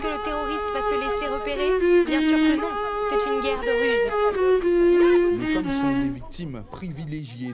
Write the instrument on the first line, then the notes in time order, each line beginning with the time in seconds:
viola
0.00 G#4
1.55 F#4
1.80 F4
2.07 D#4
2.57 G#4
3.62 A#4
4.09 G#4
4.34 F#4
4.62 F4
5.40 D#4
5.63 C#4